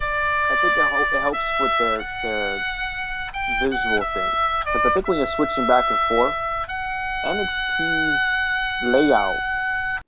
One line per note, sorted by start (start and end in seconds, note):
0.00 1.32 D5
1.32 1.98 E5
1.98 3.32 F#5
3.33 3.66 G5
3.71 4.00 F#5
4.00 4.65 E5
4.65 4.98 D5
5.05 6.68 E5
6.68 10.01 F#5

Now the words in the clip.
I think it, ho- it helps with their their visual thing because I think when you're switching back and forth, NXT's layout